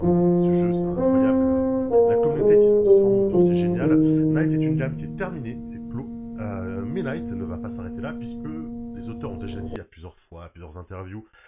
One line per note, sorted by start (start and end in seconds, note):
0.01 0.96 F3
0.96 1.90 C4
1.90 2.38 A#3
2.39 2.84 G#3
2.84 3.32 G3
3.32 3.80 F3
3.81 4.76 D#3
4.76 9.76 A#3